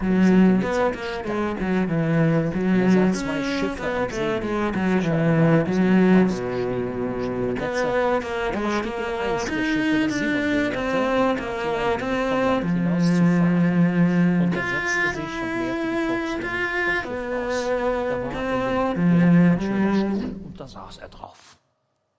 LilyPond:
\new Staff \with { instrumentName = "cello" } { \time 4/4 \tempo 4 = 95 fis4 b8 ais8 gis8 fis8 e4 | fis4 cis'4 b8 a8 gis8 fis8 | e4 fis4 b,2 | b4 ais8 gis8 ais4 dis'4 |
d'4 c'4 ais4 c'4 | f2. f'4 | e'2 f'4 b4~ | b4 c'4 f4 g4 | }